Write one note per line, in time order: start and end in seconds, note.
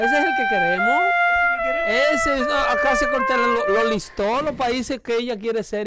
0.00 0.77 G5
0.77 1.56 F5
1.56 2.36 E5
2.39 3.18 D5
3.18 3.57 C5
3.57 3.97 D5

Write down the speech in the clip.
Ese es el que queremos. Ese que queremos. Ese es, no, acá se Cortez lo, lo listó, los países que ella quiere ser